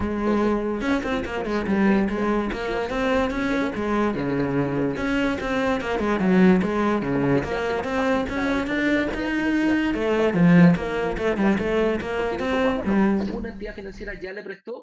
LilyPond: \new Staff \with { instrumentName = "cello" } { \time 4/4 \tempo 4 = 145 gis2 cis'8 c'8 ais8 gis8 | g4 gis4 ais4 c'4 | cis'4 gis4 cis2 | cis'4 c'4 ais8 gis8 fis4 |
gis4 cis4 ais4 c'4 | cis'4 d'4 dis'2 | a4 f4 ais4 a8 g8 | a4 ais4 c'4 g4 | }